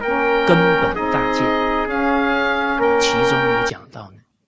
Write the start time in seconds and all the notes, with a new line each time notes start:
0.00 A#3 C#4 A#4 G5
0.94 C4 D#4 G#4 D#5
1.86 C#4 F5
2.78 A#3 A#4 G5